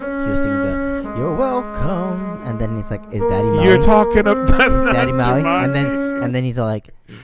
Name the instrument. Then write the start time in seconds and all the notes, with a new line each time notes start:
bassoon
0.00 C#4
1.02 G#3
3.19 A#3
4.22 C4
5.24 C#4